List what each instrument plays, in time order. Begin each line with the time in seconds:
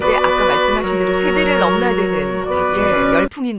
0.00 bassoon B3, clarinet F#4, oboe B4, flute D5
0.82 bassoon F#3, oboe A#4, flute C#5
2.44 bassoon B3, flute D5
2.50 oboe B4
2.90 bassoon C#4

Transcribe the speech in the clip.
이제 아까 말씀하신 대로 세대를 넘나드는 맞습니다. 예, 열풍인